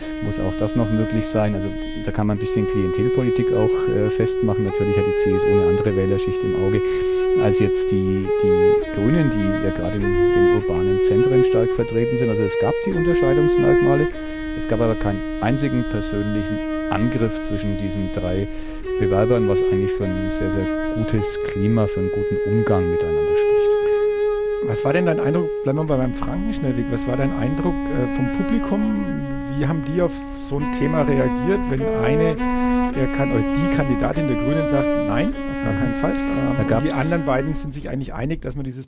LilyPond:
\new Staff \with { instrumentName = "viola" } { \time 4/4 \tempo 4 = 51 dis'2 fis'2 | gis'4 fis'2 gis'8 dis'8~ | dis'8 f'8 fis'4 ais'4 f'4 | dis'1 |
fis'4 dis'4 gis'2~ | gis'2 cis'2~ | cis'2 b4 a8 b8 | cis'4 d'4 cis'2 | }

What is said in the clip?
muss auch das noch möglich sein. Also da kann man ein bisschen Klientelpolitik auch äh, festmachen. Natürlich hat die CSU eine andere Wählerschicht im Auge als jetzt die, die Grünen, die ja gerade in den urbanen Zentren stark vertreten sind. Also es gab die Unterscheidungsmerkmale. Es gab aber keinen einzigen persönlichen Angriff zwischen diesen drei Bewerbern, was eigentlich für ein sehr, sehr gutes Klima, für einen guten Umgang miteinander spricht. Was war denn dein Eindruck, bleiben wir bei meinem Frankenschnellweg, was war dein Eindruck äh, vom Publikum? Wie haben die auf so ein Thema reagiert, wenn eine der kann oder die Kandidatin der Grünen sagt, nein, auf gar mhm. keinen Fall. Ähm, und die anderen beiden sind sich eigentlich einig, dass man dieses